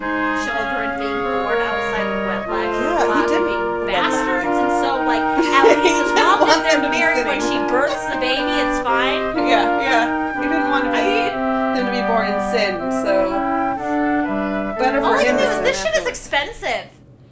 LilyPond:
<<
  \new Staff \with { instrumentName = "flute" } { \time 4/4 \tempo 4 = 122 c''4 f''2. | dis''4~ dis''16 f''16 dis''8 d''2 | c''4 f''4 g''4 ais''4~ | ais''8 gis''8 g''2 gis''4 |
g''2 dis''4 f''4 | g''2 f''4 e''4 | d''2 e''4 g''4 | fis''4 e''2 d''4 | }
  \new Staff \with { instrumentName = "oboe" } { \time 4/4 gis'2 cis''2~ | cis''4 c''4 ais'2 | a'4 ais'2.~ | ais'1~ |
ais'8 c''8 d''4 c''4 ais'4~ | ais'4 g'2.~ | g'2. e'4 | a'4 b'4 a'8 g'8 fis'4 | }
  \new Staff \with { instrumentName = "clarinet" } { \time 4/4 dis'4 cis'4 gis'4 ais'4~ | ais'4 f'2. | dis'4 f'4 dis'4 f'8 dis'8 | f'4 dis'2 f'4 |
dis'4 d'4 g'4 f'4 | dis'4 d'2 c'4 | b2 c'8 e'4. | d'2 cis'4 a4 | }
  \new Staff \with { instrumentName = "bassoon" } { \time 4/4 gis4 cis'4. c'8 ais8 gis8 | g4 a4 ais2 | c'4 d'4 dis'4 d'4~ | d'4 dis'2 d'4 |
dis'4 b4 c'4 d'4 | dis'4 b2 c'4 | g2 c'4 cis'4 | d'4 g4 a4 d4 | }
>>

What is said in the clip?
children being born outside wedlock, Yeah, he didn't- being bastards, and so like at least as long as they're them to be married when she births the baby, it's fine. Yeah, yeah. He didn't want to be I mean, them to be born in sin, so better all for I him can to do is sin this shit is expensive.